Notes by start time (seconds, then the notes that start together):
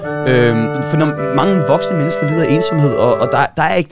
0.00 D3 A4 D5 F#5
1.15 G3 B4 E5
2.30 A3 A4 C#5
2.89 G4